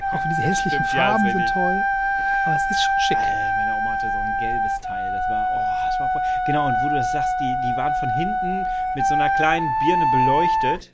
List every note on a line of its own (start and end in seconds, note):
0.00 4.80 G5
4.81 8.97 F#5
8.97 9.56 G5
9.56 10.76 A5